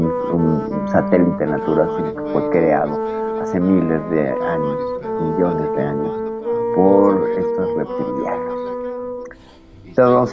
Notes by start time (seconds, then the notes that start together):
0.00 B3
0.35 A3
0.69 G3
1.44 A3
2.12 D3
2.85 A3
3.58 G#3
4.27 B3
5.02 A3
6.43 A#3
7.85 B3